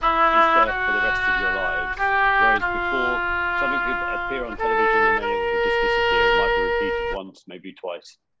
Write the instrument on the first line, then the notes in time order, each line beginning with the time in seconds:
oboe
0.01 E4
0.66 F#4
1.97 G4
2.59 F4
4.58 A4
5.21 A#4